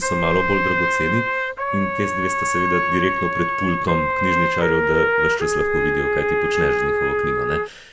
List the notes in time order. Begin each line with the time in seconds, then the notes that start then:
0.01 C5
1.57 C#5
3.87 C5
4.62 A#4
5.40 G#4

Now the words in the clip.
so malo bolj dragoceni. In te dve sta seveda direktno pred pultom knjižničarjev, da vse čas lahko vidijo, kaj ti počneš z njihovo knjigo. Ne?